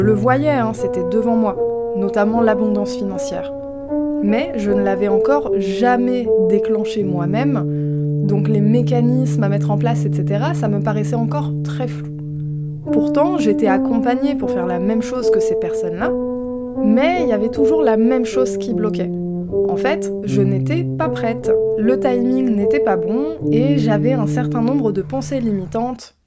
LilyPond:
\new Staff \with { instrumentName = "tuba" } { \time 4/4 \tempo 4 = 77 b,4 b4 ais4 b4 | cis'4 d'8 cis'8 b8 a8 g4 | a4 d2.~ | d1~ |
d8 d'4 c'4 b4 a8~ | a8 b4 c'8 b8 a4 g8 | f4 g4 c4 b8 a8 | g4 a4 d2 | }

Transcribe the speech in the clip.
le voyais, hein, c'était devant moi notamment l'abondance financière. Mais je ne l'avais encore jamais déclenché moi-même, donc les mécanismes à mettre en place, etc., ça me paraissait encore très flou. Pourtant, j'étais accompagnée pour faire la même chose que ces personnes-là, mais il y avait toujours la même chose qui bloquait. En fait, je n'étais pas prête, le timing n'était pas bon, et j'avais un certain nombre de pensées limitantes